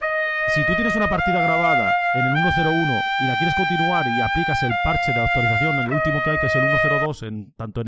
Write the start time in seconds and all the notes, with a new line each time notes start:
0.01 D#5
1.17 F5
2.34 G5
4.70 F5
5.90 D#5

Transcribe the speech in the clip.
Si tú tienes una partida grabada en el 1.0.1 y la quieres continuar y aplicas el parche de actualización, el último que hay, que es el 1.0.2, en, tanto en